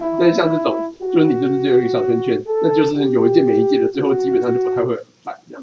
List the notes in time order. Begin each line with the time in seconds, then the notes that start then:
0.00 E4
1.00 F#4
2.45 A4
2.95 G4
3.93 F#4